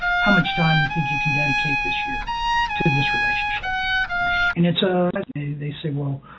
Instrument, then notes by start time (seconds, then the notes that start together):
oboe
0.00 F5
0.43 G5
0.89 G#5
2.26 A#5
2.69 G#5
3.62 F#5
4.08 F5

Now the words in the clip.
"How much time do you think you can dedicate this year to this relationship?" And it's a they say, "Well,